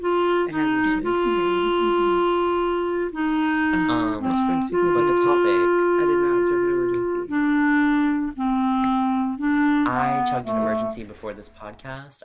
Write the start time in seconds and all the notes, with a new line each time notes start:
0.00 F4
0.49 D#4
1.02 F4
3.12 D#4
4.18 C4
4.69 F4
7.28 D4
8.35 C4
9.38 D4
9.89 B3
10.43 A3